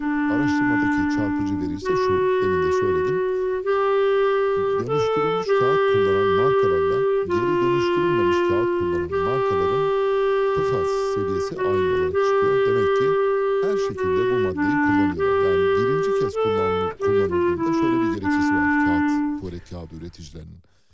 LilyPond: \new Staff \with { instrumentName = "clarinet" } { \time 4/4 \tempo 4 = 99 d'2. fis'4~ | fis'2 g'2 | a'4 g'2. | f'2. g'4~ |
g'2. fis'4 | g'2. fis'4 | d'4 g'2 a'4 | g'8 f'8 e'4 d'2 | }